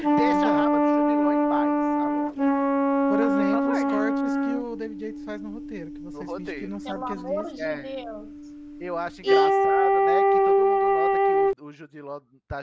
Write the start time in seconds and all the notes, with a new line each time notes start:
0.00 D4
2.33 C#4
4.62 D4
9.23 G4